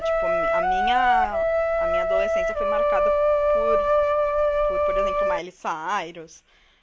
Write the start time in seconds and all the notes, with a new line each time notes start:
0.00 E5
0.62 F#5
1.31 E5
2.55 D5